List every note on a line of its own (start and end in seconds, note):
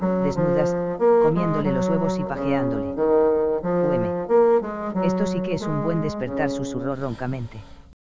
0.00 0.33 F#3
0.34 0.98 F3
0.98 1.31 A#3
1.35 1.63 G#3
1.63 2.29 F#3
2.33 2.95 C#3
2.95 3.61 D#3
3.62 4.28 F3
4.28 4.61 A#3
4.61 4.93 G#3
4.93 5.59 F#3
5.59 6.24 G#3
6.24 6.90 C#3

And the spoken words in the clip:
desnudas, comiéndole los huevos y pajeándole. UM. Esto sí que es un buen despertar, susurró roncamente.